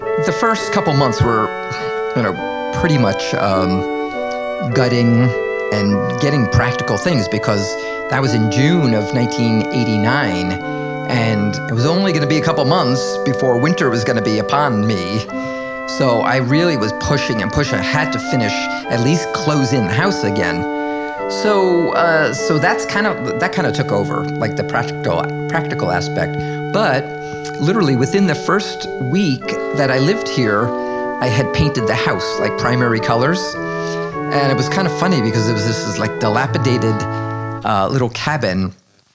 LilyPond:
<<
  \new Staff \with { instrumentName = "trumpet" } { \time 4/4 \tempo 4 = 51 e''4 fis''4 g''4 fis''4 | e''4 d''4 e''4 fis''4~ | fis''2 d''2~ | d''4 e''4 d''4 e''8 f''8 |
g''4 fis''4 e''2 | fis''1~ | fis''4 e''4 d''4 cis''4 | d''4 cis''8 b'4. a'4 | }
  \new Staff \with { instrumentName = "horn" } { \time 4/4 cis''2 b'4 a'8 d''8 | b'2 a'2~ | a'2 g'2~ | g'1 |
a'2 b'4 a'4~ | a'1~ | a'4 g'4 fis'8 gis'8 a'4~ | a'8 gis'8 a'4. gis'8 e'4 | }
  \new Staff \with { instrumentName = "trombone" } { \time 4/4 a'2 d'8 e'8 fis'4 | g'4 fis'4 e'4 d'4~ | d'4 c'4 b2~ | b4 c'4 d'4 c'8 d'8 |
e'4 d'2 cis'4 | d'1~ | d'4 cis'4 d'4 e'4 | d'8 e'8 fis'4 e'8. d'16 cis'4 | }
  \new Staff \with { instrumentName = "tuba" } { \time 4/4 a8 gis8 fis8 a8 b8 cis'8 d'8 b8 | g8 a8 b4 cis'4 d'4~ | d'4 d4 g2~ | g4 c'4 b4 c'4 |
cis'4 d'4 g4 a4 | d2.~ d8 e8 | fis8 g8 a4 b4 a8 g8 | fis8 e8 d4 e4 a,4 | }
>>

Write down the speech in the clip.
the first couple months were, you know, pretty much um, gutting and getting practical things because that was in June of 1989. And it was only going to be a couple months before winter was going to be upon me. So I really was pushing and pushing. I had to finish, at least close in the house again. So, uh, so that's kind of that kind of took over, like the practical practical aspect. But literally within the first week that I lived here, I had painted the house like primary colors, and it was kind of funny because it was this, this like dilapidated uh, little cabin,